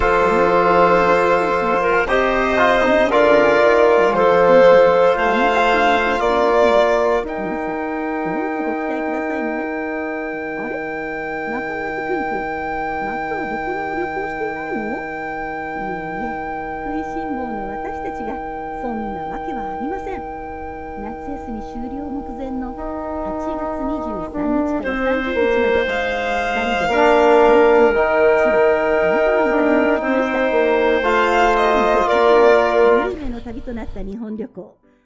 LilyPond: <<
  \new Staff \with { instrumentName = "violin" } { \time 4/4 \tempo 4 = 58 c''2 dis''4 d''4 | c''4 f''4 d''4 g''4~ | g''1~ | g''1~ |
g''1~ | g''1~ | g''4 f''2 g''4~ | g''2 f''8 dis''8 d''4 | }
  \new Staff \with { instrumentName = "clarinet" } { \time 4/4 a'4.~ a'16 ais'16 c''4 ais'4 | a'4 c''4 ais'2~ | ais'1~ | ais'1~ |
ais'1~ | ais'1 | c''2 ais'2~ | ais'4 c''2 ais'4 | }
  \new Staff \with { instrumentName = "trombone" } { \time 4/4 f'2 g'8 f'16 dis'16 f'4~ | f'2. dis'4~ | dis'1~ | dis'1~ |
dis'1~ | dis'1~ | dis'2 d'4 dis'4~ | dis'2 f'2 | }
  \new Staff \with { instrumentName = "bassoon" } { \time 4/4 f2 c4 d8 dis8 | f4 a4 ais4 dis'4~ | dis'2 dis2~ | dis1~ |
dis1~ | dis2 dis'4. d'8 | c'8 ais8 gis4 ais4 dis4 | dis'8 d'8 c'8 ais8 a4 ais4 | }
>>